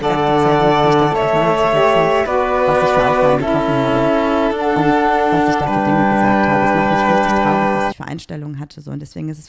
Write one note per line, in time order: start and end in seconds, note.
0.00 1.12 D3
0.00 1.71 A4
0.00 1.14 D5
0.00 1.14 F#5
1.12 2.25 A3
1.12 2.25 C#5
1.12 2.26 E5
1.71 2.25 G4
2.25 3.38 B3
2.25 3.38 F#4
2.25 3.38 B4
2.25 3.39 D5
3.40 4.51 C#4
3.40 4.52 E4
3.40 5.66 A4
3.40 4.53 E5
4.51 5.64 D4
4.51 7.92 D4
4.58 5.68 F#5
5.66 7.92 G3
5.66 7.92 B4
5.66 7.92 G5